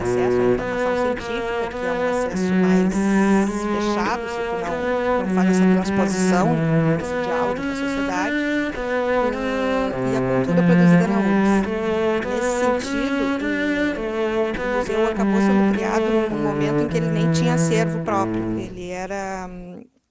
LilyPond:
\new Staff \with { instrumentName = "cello" } { \time 4/4 \tempo 4 = 103 b,4 b4 ais4 b4 | fis4 g4 gis4 ais4 | b4 fis4 g8 fis8 e4 | b4 cis'4 d'4 b4 |
c'4 c4 f4 g4 | a4 b4 cis'4 d'4 | a4 b8 a8 g4 a4 | d4 e2 a,4 | }